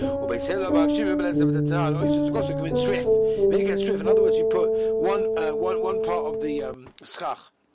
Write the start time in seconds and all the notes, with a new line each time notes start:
0.00 C#4
0.69 D4
1.32 D3
2.00 D4
2.35 C#4
2.71 B3
3.04 A3
3.37 G3
4.03 A3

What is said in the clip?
Or Beisela Makshe Rebelez Ditnan. Oh, so it's also come in swift. Make it swift. In other words, you put one uh, one one part of the um, schach